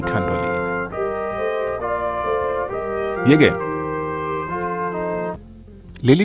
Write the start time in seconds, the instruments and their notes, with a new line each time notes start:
0.00 tuba F3, trombone C4, horn A4, trumpet F5
0.90 tuba G3, trombone G4, horn A#4, trumpet D#5
1.35 tuba A3, horn C5
1.78 tuba A#3, trombone F4, trumpet D5, horn D5
2.23 tuba A3, horn C5
2.68 tuba G3, trombone G4, horn A#4, trumpet D#5
3.15 tuba F3, trumpet F5
3.59 tuba D#3, trumpet C5
4.47 tuba F3, trombone F4, horn A4
4.92 trombone D#4